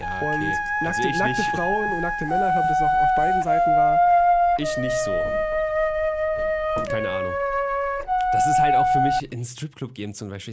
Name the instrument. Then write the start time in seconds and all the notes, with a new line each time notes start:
flute
0.00 G#5
2.28 F#5
3.44 F5
4.60 D#5
6.87 C#5
8.05 F#5